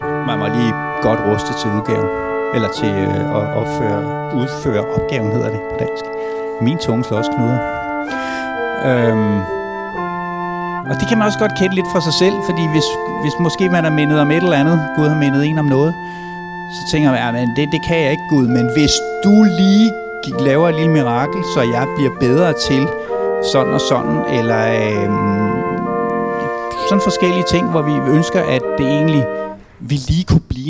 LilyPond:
<<
  \new Staff \with { instrumentName = "trumpet" } { \time 4/4 \tempo 4 = 65 d''2 e''4 fis''4~ | fis''4 e''2~ e''8. f''16~ | f''8. g''4 a''2 g''16~ | g''8. a''2 g''4~ g''16~ |
g''8. a''2.~ a''16 | f''2 d''4 c''4 | d''4 dis''4 d''4 c''4 | d''4 c''4 d''4 dis''4 | }
  \new Staff \with { instrumentName = "horn" } { \time 4/4 a'1~ | a'1~ | a'8. c''2.~ c''16~ | c''1~ |
c''1~ | c''2 ais'4 a'4 | ais'8 a'8 g'4 f'8 g'8 a'4 | ais'4 c''4 ais'2 | }
  \new Staff \with { instrumentName = "trombone" } { \time 4/4 fis'2 cis'4 d'4~ | d'4 cis'2~ cis'8. d'16~ | d'8. e'2 f'4 e'16~ | e'8. f'2. e'16~ |
e'8. f'2.~ f'16~ | f'1~ | f'4 ais8 c'8 d'8 dis'8 f'4~ | f'2. dis'4 | }
  \new Staff \with { instrumentName = "tuba" } { \time 4/4 d4 d'4 a4 d4~ | d4 a2~ a8. d'16~ | d'8. c'8 ais8 a8 g8 f4 c16~ | c8. f8 g8 a8 ais8 c'4~ c'16~ |
c'8. f2.~ f16 | a2 ais4 f4 | ais4 g8 a8 ais4 f4 | ais4 a4 ais4 g4 | }
>>